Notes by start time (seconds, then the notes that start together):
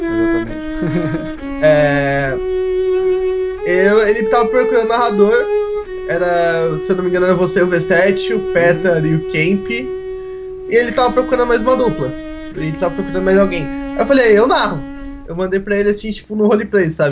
0.00 E4
0.48 D#4
1.38 C#4
2.28 F#4
3.57 G#4
4.06 A4
4.95 G#4
5.85 F#4
10.74 D#4
12.55 C#4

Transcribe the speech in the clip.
Exatamente. é... eu, ele tava procurando narrador, era, se eu não me engano, era você, o V7, o Peter uhum. e o Camp. E ele tava procurando mais uma dupla. Ele tava procurando mais alguém. Aí eu falei, eu narro. Eu mandei pra ele assim, tipo, no roleplay, sabe?